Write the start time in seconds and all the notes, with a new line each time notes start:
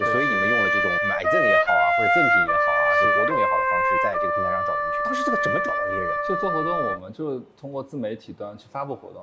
0.00 D5
1.23 D#5
1.66 F5
2.47 D5
3.30 C5
4.13 D5